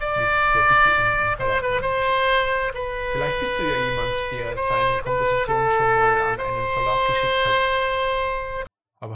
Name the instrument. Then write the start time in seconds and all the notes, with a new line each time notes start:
oboe
0.00 D5
1.38 C5
1.61 B4
1.81 C5
2.74 B4
4.55 C5
5.05 B4
5.47 A4
6.37 C5